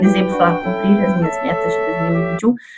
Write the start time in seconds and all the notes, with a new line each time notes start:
0.00 E4 G4 B4 G5
0.30 D4 F#4
0.63 C#4 E4 A4
0.92 B3 B4
1.21 A3 A4 C#5 E5
2.13 G4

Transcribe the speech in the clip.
dezembro e falar, cumprir as minhas metas de 2021.